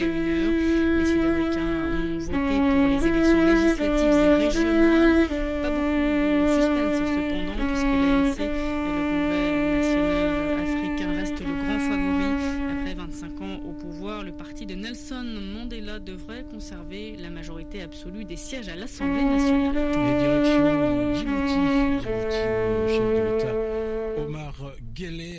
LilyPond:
\new Staff \with { instrumentName = "viola" } { \time 4/4 \tempo 4 = 79 e'2. cis'4 | e'4 d'4 e'4 d'4~ | d'2 cis'4 d'4~ | d'2. cis'4~ |
cis'4 d'2.~ | d'1~ | d'4 cis'4 d'2 | cis'4 a2. | }